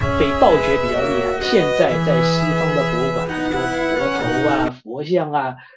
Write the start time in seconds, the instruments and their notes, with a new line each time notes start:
0.00 double bass C#4, cello G#4, horn C#5, violin E5
0.45 double bass G#3, horn B4
0.91 double bass A#3, cello F#4, horn C#5
1.40 double bass B3, horn B4, violin D#5
1.88 double bass E3, cello G#4, violin E5
3.25 double bass B3, cello D#4, violin F#5
3.54 cello E4
3.98 cello C#4
4.21 double bass B2, cello D#4
4.45 horn A4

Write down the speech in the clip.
被盗掘比较厉害，现在在西方的博物馆，很多佛头啊、佛像啊